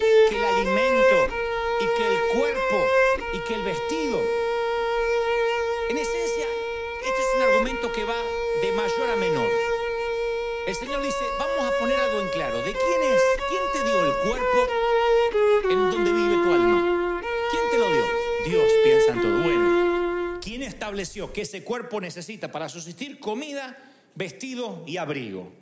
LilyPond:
\new Staff \with { instrumentName = "violin" } { \time 4/4 \tempo 4 = 94 a'8 ais'8 c''4 ais'2 | c''4 ais'2.~ | ais'2. c''4 | ais'1~ |
ais'4 cis''2. | c''4 cis''4. b'8 ais'4 | gis'8 fis'8 f'2 ais'4~ | ais'4 a'4 f'2 | }